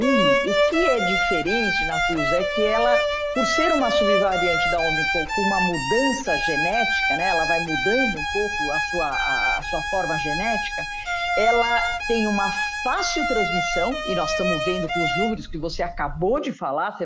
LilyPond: \new Staff \with { instrumentName = "violin" } { \time 4/4 \tempo 4 = 125 cis''4 d''8 e''8 f''4 g''4 | f''8 e''8 d''2 e''4 | d''4 f''4 g''4 a''4 | ais''4 gis''4 g''4 gis''4 |
g''4 gis''2 g''4 | gis''2. f''4~ | f''4 gis''2 f''4~ | f''4 dis''2 f''4 | }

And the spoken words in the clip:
o que é diferente, Natuza, é que ela, por ser uma subvariante da Omicron com uma mudança genética, né, ela vai mudando um pouco a sua, a, a sua forma genética, ela tem uma fácil transmissão, e nós estamos vendo com os números que você acabou de falar, você